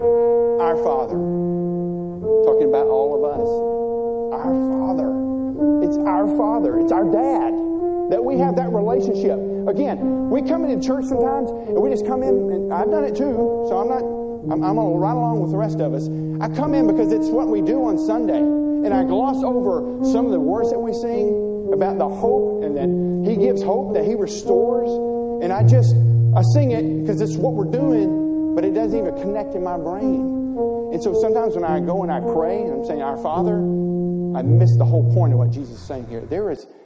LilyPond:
\new Staff \with { instrumentName = "tuba" } { \time 4/4 \tempo 4 = 54 ais4 f4 a4 ais4 | c'4 d'4 e'4 f'8 f8 | g4 c'4 ais8 gis8 g8 gis8 | ais4 dis2 dis'4~ |
dis'8 d'8 c'8 b8 c'8 ais8 gis8 g8 | gis8 f8 g8 gis8 ais4 ais,4 | dis4 dis'4 cis'4 c'8 ais8 | a8 f8 ais4 f4 ais,4 | }